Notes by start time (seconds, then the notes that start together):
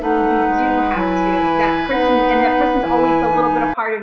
0.00 A3 D#4 B4 F#5
0.48 G#3
0.94 F#3 E4 G#5
1.40 E3
1.89 B3 D#4 F#5
2.80 E3 E4 G#5
3.28 D#4